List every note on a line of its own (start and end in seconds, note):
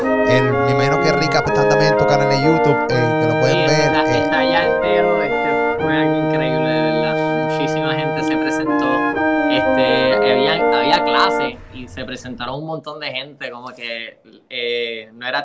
0.00 0.48 C4
0.00 0.47 D#4
0.00 1.24 G#4
0.00 0.51 D#5
0.47 1.43 C#4
0.47 0.97 C#4
0.47 1.47 F5
0.97 1.20 F3
1.20 1.44 C#3
1.20 1.48 A#4
1.47 2.42 G#3
1.47 2.42 D#4
1.47 2.43 C5
1.47 1.95 G#5
1.96 2.89 F5
2.42 2.89 A#3
2.42 2.90 D4
2.42 4.34 A#4
2.89 3.85 D#3
2.89 5.29 D#4
2.89 4.81 G5
3.86 4.10 D#4
4.11 4.32 D4
4.32 4.56 C4
4.32 5.30 C5
4.61 4.83 A#3
4.81 5.27 G#3
4.81 5.77 F5
5.27 5.75 A#3
5.27 5.77 D4
5.27 9.62 A#4
5.78 8.17 D#3
5.78 8.65 D#4
5.78 8.66 G5
8.17 8.65 D#4
8.65 9.13 D4
8.65 9.13 F4
8.65 9.14 G#5
9.14 10.56 D#4
9.14 9.37 D#4
9.14 10.10 G5
9.37 9.61 D4
9.62 9.85 C4
9.62 10.58 C5
9.85 10.09 A#3
10.10 10.58 G#3
10.10 11.54 F5
10.56 11.54 A#3
10.56 11.52 D4
10.56 11.54 A#4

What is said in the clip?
el, me imagino que Rica están también en tu canal de YouTube, eh, que lo pueden Sí, ver. Está, está ya entero, este fue algo increíble, de verdad. Muchísima gente se presentó. Este, había, había clase y se presentaron un montón de gente, como que no era